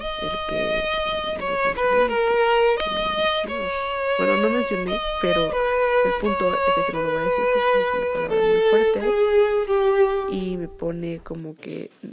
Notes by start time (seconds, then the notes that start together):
0.00 D#5
1.40 C#5
1.76 B4
2.08 A#4
2.77 D#5
3.48 C#5
4.87 D#5
5.52 B4
6.24 C#5
6.93 B4
8.28 A4
9.00 G#4
9.66 G4